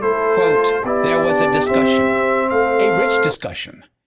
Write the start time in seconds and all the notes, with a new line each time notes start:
0.00 A3 E4 A4 C5
0.39 F4
0.81 B3 E4 G4 D5
1.27 D4
1.65 C4 E5
2.49 A3 A4 F5